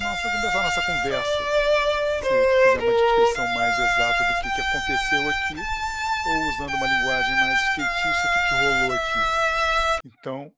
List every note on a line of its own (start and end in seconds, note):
0.00 1.10 F5
1.10 2.21 D5
2.22 2.78 C5
2.79 3.34 A#4
3.34 4.42 F5
4.42 5.54 G5
5.56 6.67 A5
6.67 7.78 G5
7.78 8.89 F5
8.89 10.00 E5